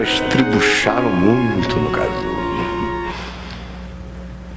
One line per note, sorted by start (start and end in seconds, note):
0.00 0.81 C4
0.00 0.79 D#4
0.00 0.41 B4
0.00 0.78 F#5
0.41 0.80 G#4
0.78 1.56 C#4
0.78 1.59 F4
0.78 3.12 C#5
0.78 1.56 G#5
1.56 3.12 F#3
1.56 2.34 F#4
1.56 3.12 A#5
2.34 3.12 F4